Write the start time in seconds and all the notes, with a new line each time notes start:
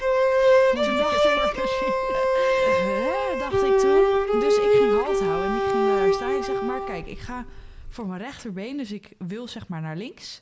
0.00 C5
0.75 D5
1.54 C5
3.50 G4
4.27 G#4
5.05 G4